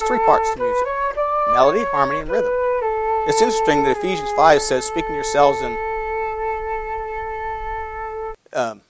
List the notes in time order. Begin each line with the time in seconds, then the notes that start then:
0.00 A4
0.58 B4
0.85 C#5
1.16 D5
1.65 C#5
2.28 B4
2.81 A4
3.94 G#4
4.53 A4